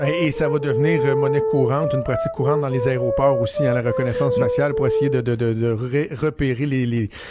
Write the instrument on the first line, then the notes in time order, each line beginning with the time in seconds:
horn
0.00 C5
0.32 A#4
0.57 A4
1.75 D5
2.05 E5
2.36 A4
2.68 B4
2.92 C#5
3.53 D5
3.84 C5
4.10 B4
4.69 A4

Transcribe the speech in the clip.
Et, ça va devenir euh, monnaie courante, une pratique courante dans les aéroports aussi, hein, la reconnaissance faciale pour essayer de, de, de, repérer les, les,